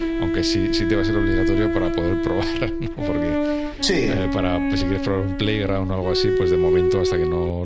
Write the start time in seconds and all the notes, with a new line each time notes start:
0.00 E4
2.98 D4
3.78 C#4
6.02 F#4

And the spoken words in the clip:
Aunque sí, sí te va a ser obligatorio para poder probar, ¿no? Porque sí. Eh, para, pues, si quieres probar un Playground o algo así, pues de momento hasta que no